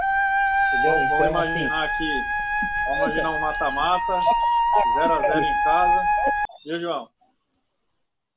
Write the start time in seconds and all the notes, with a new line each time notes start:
0.00 G5
1.32 G#5
3.91 A#5
5.18 G#5